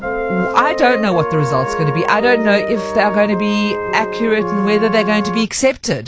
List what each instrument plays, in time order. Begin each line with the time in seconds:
0.00 tuba A3, trombone C4, horn C5, trumpet F5
0.58 trumpet D#5
1.06 tuba A#3, trombone F4, horn A#4, trumpet C#5
1.63 tuba G#3
2.17 tuba G3, trombone D#4, trumpet D#5
2.74 trumpet C#5
3.27 tuba G#3, horn G#4, trumpet C5
3.85 tuba F#3
4.37 tuba F3, trombone F4, trumpet C#5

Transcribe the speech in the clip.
I don't know what the result's going to be. I don't know if they're going to be accurate and whether they're going to be accepted.